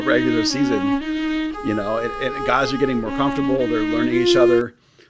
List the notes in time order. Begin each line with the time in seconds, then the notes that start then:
0.00 D#4
0.50 C#4
1.00 D#4
1.53 G#4
3.06 C#4
3.60 D#4
4.11 F4